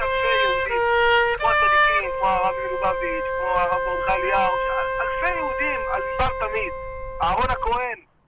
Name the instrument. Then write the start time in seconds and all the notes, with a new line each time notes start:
oboe
0.00 C5
0.69 A#4
1.39 D5
2.02 C5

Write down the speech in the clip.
אלפי יהודים. כמו הצדיקים, כמו הרבי מלובביץ', כמו הרב מרדכי אליהו, אלפי יהודים על ליבם תמיד. אהרון הכהן,